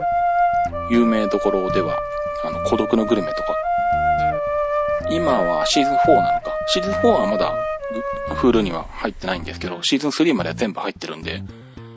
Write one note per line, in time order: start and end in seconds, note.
0.00 0.69 F5
0.71 2.94 D5
2.94 3.63 D#5
3.63 4.31 F5
4.31 5.00 D5
5.01 5.70 D#5
5.72 6.41 F5
6.41 7.79 D#5
7.79 8.48 C#5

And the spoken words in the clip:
有名どころでは、あの、孤独のグルメとか。今はシーズン4なのか。シーズン4はまだ、フールには入ってないんですけど、シーズン3までは全部入ってるんで、